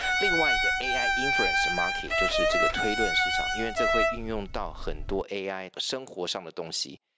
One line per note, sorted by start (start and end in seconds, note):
0.00 0.82 F#5
0.82 2.07 G5
2.10 2.30 E5
2.31 2.52 D#5
2.52 2.72 E5
2.73 3.75 F#5
3.75 4.17 E5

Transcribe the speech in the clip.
另外一个 AI inference market 就是这个推论市场，因为这会运用到很多 AI 生活上的东西，